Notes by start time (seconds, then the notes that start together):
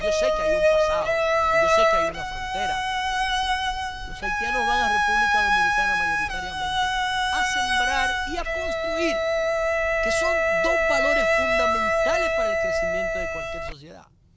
0.00 D#5
1.04 E5
2.13 F#5
4.21 G#5
6.29 F#5
8.44 E5